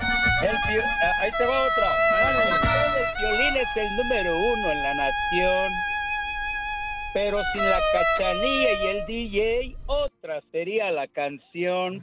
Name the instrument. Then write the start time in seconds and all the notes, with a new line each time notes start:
violin
0.00 F#5
0.46 G#5
1.31 E5
3.14 F#5
3.58 G#5
7.35 F#5
7.57 E5
7.77 D#5
7.97 E5
8.22 D#5